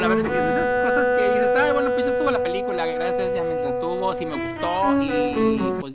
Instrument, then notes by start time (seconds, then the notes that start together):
double bass
0.00 A3
0.27 B3
4.32 E4
4.56 D#4
4.82 C#4
5.07 B3
5.34 A3
5.58 F#3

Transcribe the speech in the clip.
la verdad es que es esas cosas que dices, ay, bueno, pues ya estuvo la película, gracias, ya me entretuvo, sí me gustó y pues